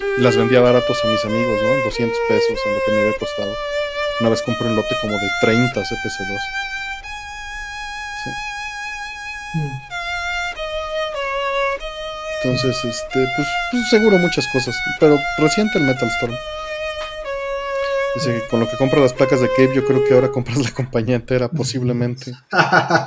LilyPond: \new Staff \with { instrumentName = "violin" } { \time 4/4 \tempo 4 = 94 g'4 d''4 c''4 ais'4 | c''4 d''2 dis''4 | f''4 g''2 gis''4~ | gis''2.~ gis''8 f''8~ |
f''8 dis''4 cis''4 dis''4.~ | dis''8 f''4 fis''4 gis''8 fis''8 f''8~ | f''8 fis''8 f''8 dis''4. cis''4~ | cis''4 dis''4 c''4 gis'4 | }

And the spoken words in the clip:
y las vendía baratos a mis amigos, ¿no? En 200 pesos, en lo que me había costado. Una vez compré un lote como de 30 CPC2. Sí. Mm. Entonces, este, pues, pues seguro muchas cosas, pero reciente el Metal Storm. Dice que con lo que compra las placas de Cave, yo creo que ahora compras la compañía entera, posiblemente.